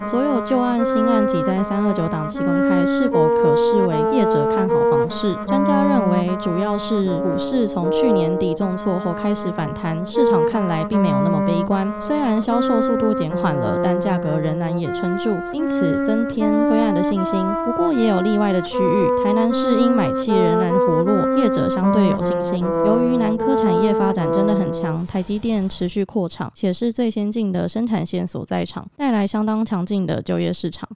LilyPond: \new Staff \with { instrumentName = "bassoon" } { \time 4/4 \tempo 4 = 77 gis4 c'4 gis4 cis'4 | ais4 a4 ais8 gis8 g4 | gis4 cis4 dis4 gis4~ | gis4 ais8 gis8 g4 gis4 |
c'4 f2 f'4 | cis'4 d'4 e'4 f'4 | b4 c'4 a8 b8 c'4 | g8 f8 e4 a4 e4 | }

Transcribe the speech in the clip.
所有旧案新案挤在三二九档期公开，是否可视为业者看好房市？专家认为，主要是股市从去年底重挫后开始反弹，市场看来并没有那么悲观。虽然销售速度减缓了，但价格仍然也撑住，因此增添推案的信心。不过也有例外的区域，台南市因买气仍然活络，业者相对有信心。由于南科产业发展真的很强，台积电持续扩厂，且是最先进的生产线所在场，带来相当强劲的就业市场。